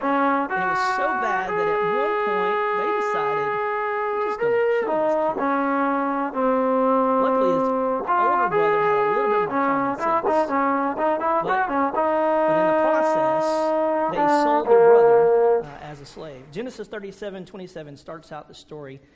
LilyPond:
\new Staff \with { instrumentName = "trombone" } { \time 4/4 \tempo 4 = 123 cis'4 fis'2 gis'4~ | gis'1~ | gis'4 ais'4 dis'4 cis'4~ | cis'4 c'2.~ |
c'8 f'4 gis'2 cis'8~ | cis'8 e'8 dis'8 cis'4 dis'8 e'8 fis'8 | cis'8 dis'2.~ dis'8~ | dis'4 d'4 ais2 | }